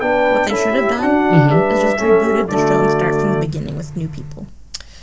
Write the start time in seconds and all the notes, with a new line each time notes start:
0.00 B3 D4 B4 G5
0.48 C#4 E4 A4 E5
0.71 G4
0.97 D4 F#4 F#5
1.49 G3 B4 E5
1.98 A3 C#4 A4
2.22 G4
2.47 D3 A3 F#4 D5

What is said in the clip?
what they should have done Mm-hmm. is just rebooted the show and start from the beginning with new people.